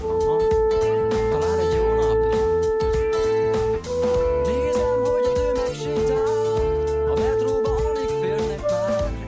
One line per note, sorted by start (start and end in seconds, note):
0.00 3.81 A4
3.86 5.76 B4
5.77 8.62 A4
8.62 9.10 D5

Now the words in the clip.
Aha Talán egy jó nap? Nézem, hogy a tömeg sétál A metróba alig férnek már.